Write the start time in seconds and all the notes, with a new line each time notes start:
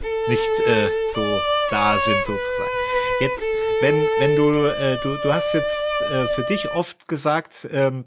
0.03 A4
1.14 D5
1.69 C#5
2.24 B4
3.40 A4
4.53 D5